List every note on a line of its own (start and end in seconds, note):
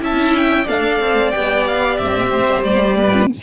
0.00 0.66 C#4
0.00 0.65 E4
0.00 0.64 E5
0.00 0.36 A5
0.36 0.67 G5
0.64 1.00 D4
0.64 1.32 A4
0.64 2.27 D5
0.64 1.31 F5
1.00 1.32 C4
1.31 1.98 B3
1.31 3.11 G4
1.31 1.63 G5
1.67 1.97 F5
1.97 2.62 C4
1.97 2.62 E5
2.31 2.96 C5
2.62 3.27 G3
2.62 3.27 D5
2.97 3.27 B4
3.12 3.27 F4